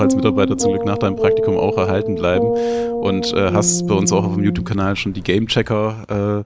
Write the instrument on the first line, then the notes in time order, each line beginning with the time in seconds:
tuba
0.00 C4
0.59 A#3
1.16 A3
2.33 A#3
3.47 F3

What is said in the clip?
als Mitarbeiter zum Glück nach deinem Praktikum auch erhalten bleiben und äh, hast bei uns auch auf dem YouTube-Kanal schon die Game Checker